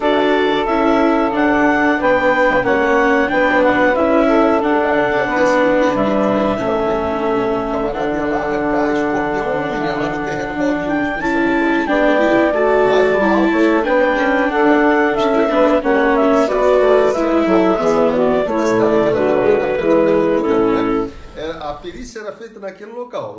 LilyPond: <<
  \new Staff \with { instrumentName = "clarinet" } { \time 4/4 \tempo 4 = 91 d''4 e''4 fis''4 g''4 | fis''4 g''8 fis''8 e''4 fis''4~ | fis''4 e''2. | fis''1~ |
fis''8 g''8 a''4 g''4 a''4~ | a''4 g''4 fis''4 e''4 | fis''8 e''8 d''4 e''4. d''8 | cis''8 d''8 b'2 a'4 | }
  \new Staff \with { instrumentName = "saxophone" } { \time 4/4 a'2. b'4 | cis''4 b'4. a'4. | b'2 a'2~ | a'1~ |
a'2 d''2~ | d''8 cis''8 b'4 a'4. b'8 | cis''4 b'4. a'8 gis'8 fis'8 | e'4 fis'4 e'2 | }
  \new Staff \with { instrumentName = "viola" } { \time 4/4 fis'4 e'4 d'2 | cis'4 d'4 e'4 d'4~ | d'2 cis'2 | d'1~ |
d'4 e'4 d'8 e'8 fis'4 | e'4 d'2~ d'16 e'16 d'8 | cis'4 fis'4 e'4 b4 | a4. gis16 fis16 gis4 cis'4 | }
  \new Staff \with { instrumentName = "bassoon" } { \time 4/4 d'4 cis'4 d'4 b4 | ais4 b4 cis'4 d'4 | b4 g4 a2 | d1 |
d'4 cis'4 b4 a4 | g8 a8 b8 cis'8 d'4 cis'8 b8 | ais4 b8 a8 gis8 fis8 e4 | a4 d4 e4 a,4 | }
>>